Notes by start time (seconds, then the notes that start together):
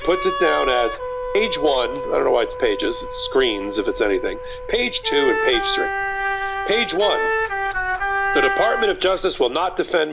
0.00 C#5
0.98 B4
5.03 A4
5.51 G4
7.00 A4
7.49 G4
7.73 F#4
7.99 G4